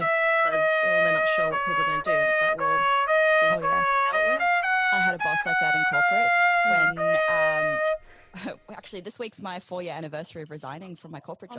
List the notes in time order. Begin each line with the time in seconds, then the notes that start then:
0.00 E5
0.51 D#5
1.51 C#5
2.05 D#5
2.59 C#5
3.07 D#5
3.62 C#5
4.12 D#5
4.39 F5
4.62 F#5
5.19 G#5
5.45 F#5
5.92 F5
6.96 D#5